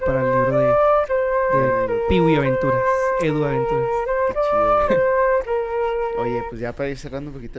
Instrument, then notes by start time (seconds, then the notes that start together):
flute
0.00 C5
0.51 D5
1.08 C5
1.87 A#4
2.43 C5
3.26 A#4
4.06 C5
4.34 D5
4.88 C5
5.45 A#4